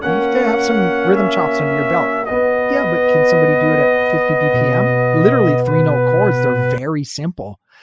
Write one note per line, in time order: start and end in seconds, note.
0.00 2.29 A#3
0.00 2.26 C#4
0.00 6.78 F#4
0.00 1.14 F#5
1.15 2.25 E5
2.25 6.78 B3
2.25 4.52 B3
2.25 5.65 D#5
4.52 6.78 B2
5.66 6.78 B4